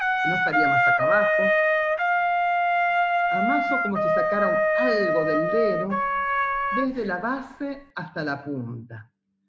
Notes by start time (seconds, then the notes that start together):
0.00 F#5
0.52 F5
0.99 D#5
1.98 F5
3.94 D#5
5.89 C#5